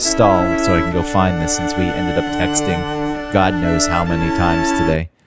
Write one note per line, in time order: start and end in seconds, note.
0.00 0.92 C#4
0.00 0.91 E4
0.00 4.93 A4
0.00 0.93 E5
0.91 4.04 D4
0.91 2.26 D4
0.91 3.62 F#5
2.26 3.15 D3
3.15 4.04 D4
3.62 4.05 E5
4.05 4.95 C#4
4.05 4.96 E4
4.05 4.95 A5